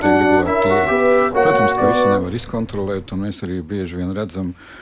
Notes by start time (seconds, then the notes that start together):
0.00 D4 F#4 F#5
0.45 C#4 E4 A#4 E5
0.69 F#4
0.87 B3 G4 B4
1.32 A#3 F#4 C#5 F#5
1.77 B3 B4 D5